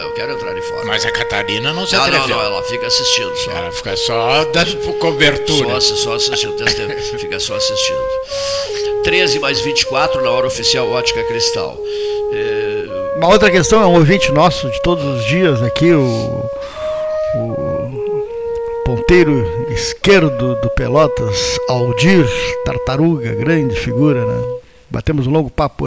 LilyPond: \new Staff \with { instrumentName = "horn" } { \time 4/4 \tempo 4 = 78 ais'2. b'4~ | b'4 ais'4 gis'2~ | gis'4.~ gis'16 c''4 cis''8 gis'8.~ | gis'16 ais'8 c''4 ais'4. gis'8.~ |
gis'8. cis''8 c''8 ais'8 c''8 cis''4~ cis''16~ | cis''4.~ cis''16 dis''4 cis''8 gis'8 ais'16~ | ais'2 cis''4 b'4~ | b'2 ais'4 b'4 | }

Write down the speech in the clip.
Eu quero entrar em forma. Mas a Catarina não se não, atreveu. Não, não, ela fica assistindo só. Ela fica só dando cobertura. Só, só assistindo. fica só assistindo. 13 mais 24 na hora oficial Ótica Cristal. É... Uma outra questão é um ouvinte nosso de todos os dias aqui, o, o ponteiro esquerdo do Pelotas, Aldir Tartaruga, grande figura, né? Batemos um longo papo